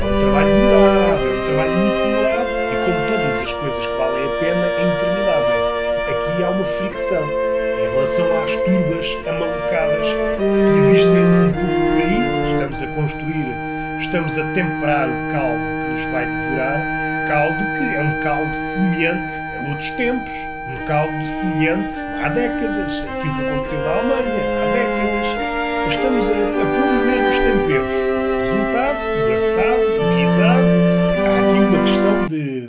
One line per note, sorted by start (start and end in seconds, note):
0.00 1.15 G3
0.00 2.29 G4
0.00 1.15 B4
0.00 1.13 D5
1.13 2.31 C4
1.13 3.46 C5
1.13 2.29 D#5
2.29 3.44 A3
2.29 10.37 F4
2.29 3.45 F5
3.44 6.90 A#3
3.44 6.91 A#4
3.44 6.91 D5
6.91 9.22 A3
6.91 9.21 C5
6.91 9.24 C5
9.21 9.80 A#3
9.21 23.06 A#4
9.21 10.39 D5
9.80 10.37 A3
10.37 10.95 G3
10.37 11.54 G4
10.37 11.52 D#5
10.95 11.52 F3
11.52 12.10 D#3
11.52 12.69 F4
11.52 12.68 F5
12.10 12.68 D3
12.68 20.76 D#3
12.68 25.38 D#4
12.68 24.22 G5
20.77 21.93 D#4
21.94 23.07 D4
23.06 23.65 C4
23.06 25.36 C5
23.66 24.24 A#3
24.22 25.40 G#3
24.22 26.51 F5
25.36 26.54 A#3
25.36 27.68 D4
25.36 25.94 A#4
25.95 26.53 G#4
26.51 27.69 B3
26.51 28.83 G4
26.51 27.67 G5
27.68 31.14 C4
27.68 28.85 C4
27.68 29.98 E5
28.83 30.00 A3
28.83 31.14 A4
29.98 31.15 F3
29.98 32.28 D5
31.14 32.28 G3
31.14 32.28 B3
31.14 31.72 G4
31.72 32.28 F4